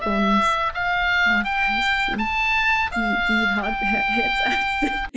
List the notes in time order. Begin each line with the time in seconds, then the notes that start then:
0.00 E5
0.74 F5
1.44 G5
2.18 A5
2.91 F5
3.62 G5